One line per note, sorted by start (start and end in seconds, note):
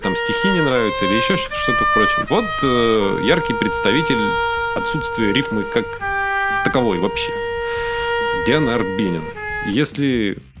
0.01 0.73 A#4
0.73 1.48 C5
1.50 2.25 D5
2.26 2.99 D#5
2.99 5.99 A#4
5.99 6.74 G4
6.75 9.34 A#4
9.34 9.72 G#4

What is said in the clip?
там стихи не нравятся или еще что- что-то впрочем. Вот э, яркий представитель отсутствия рифмы как таковой вообще. Диана Арбенина. Если